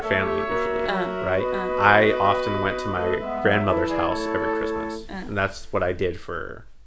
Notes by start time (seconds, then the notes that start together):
0.00 A3 A4 C#5 E5
0.22 G4
0.46 A#3 F#4
0.89 F#3 A#4
1.36 B3 B4 D#5
2.96 A3
3.18 G#3 B3 E5
3.42 F#3
3.63 E3 E4 A4
3.88 G#4 D5
4.09 A3 A4 C#5